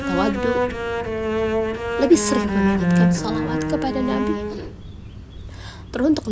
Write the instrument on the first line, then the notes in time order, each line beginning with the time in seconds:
cello
0.00 C#4
0.34 B3
0.71 A#3
1.04 A3
1.75 A#3
2.12 G#3
2.48 G3
2.79 F3
3.17 D#3
3.87 G#3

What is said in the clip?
tawadu lebih sering memanjatkan salawat kepada Nabi teruntuk